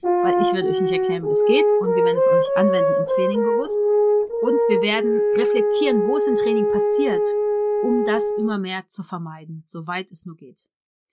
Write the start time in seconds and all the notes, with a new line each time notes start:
0.03 F4
0.58 F#4
1.22 G#4
1.84 A#4
2.14 C5
2.44 C#5
3.07 C5
3.34 A#4
3.65 G#4
4.29 A#4
4.88 G#4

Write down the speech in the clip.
weil ich werde euch nicht erklären, wie das geht. Und wir werden es auch nicht anwenden im Training bewusst. Und wir werden reflektieren, wo es im Training passiert, um das immer mehr zu vermeiden, soweit es nur geht.